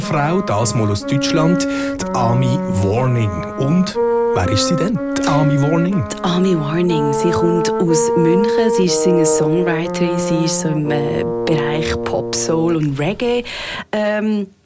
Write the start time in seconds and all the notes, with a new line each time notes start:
0.00 G#3
0.98 C#4
1.99 F#3
2.94 G#3
3.93 A#3
4.40 C4
4.93 C#4
5.89 G#3
6.87 A3
7.86 A#3
8.84 D#3
9.81 F3
10.82 A#2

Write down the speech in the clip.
Frau, das mal aus Deutschland, die Ami Warning. Und wer ist sie denn? Die Ami Warning. Ami Warning, sie kommt aus München, sie ist Singer-Songwriterin, sie ist so im äh, Bereich Pop, Soul und Reggae. Ähm,